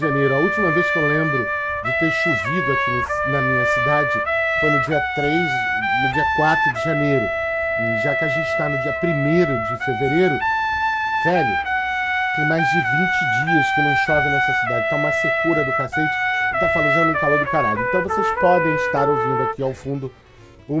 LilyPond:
\new Staff \with { instrumentName = "trumpet" } { \time 4/4 \tempo 4 = 98 d''2. e''4 | cis''4 d''2 e''4 | fis''4. g''8 a''4 e''4~ | e''1 |
fis''4 a''4. g''8 fis''4~ | fis''8 g''8 fis''4 g''4 fis''4 | e''2 fis''4 e''4 | d''8 cis''8 b'8 a'8 b'4 a'4 | }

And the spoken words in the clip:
Janeiro. A última vez que eu lembro de ter chovido aqui nesse, na minha cidade foi no dia 3, no dia 4 de janeiro. E já que a gente está no dia 1 de fevereiro, velho, tem mais de 20 dias que não chove nessa cidade. Tá uma secura do cacete e tá fazendo um calor do caralho. Então vocês podem estar ouvindo aqui ao fundo o